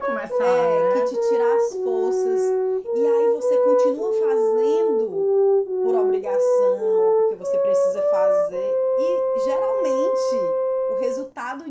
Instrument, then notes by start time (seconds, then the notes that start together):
horn
0.00 C#5
0.30 B4
1.13 A#4
1.71 F#4
2.85 A#4
3.38 B4
3.97 A4
5.11 G4
5.65 F#4
6.23 B4
6.78 A4
7.40 C#5
7.94 D5
8.51 C5